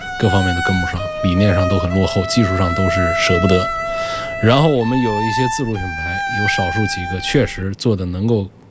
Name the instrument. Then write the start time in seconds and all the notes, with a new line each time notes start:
violin
0.00 F#5
0.96 D#5
1.90 E5
4.80 A5
5.74 G5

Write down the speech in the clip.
各方面都跟不上，理念上都很落后，技术上都是舍不得。然后我们有一些自主品牌，有少数几个确实做的能够